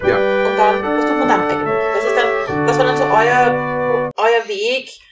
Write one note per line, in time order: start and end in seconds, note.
0.00 0.83 G3
0.00 0.81 B4
0.00 1.66 D5
0.00 0.82 G5
0.82 1.65 D4
0.82 2.04 A4
0.82 1.65 F#5
1.65 2.48 A3
1.65 2.45 C#5
1.65 2.46 E5
2.04 2.45 G4
2.45 3.30 D3
2.45 4.11 F#4
2.45 3.28 A4
2.45 4.11 D5
3.28 4.11 B3
3.28 4.10 B4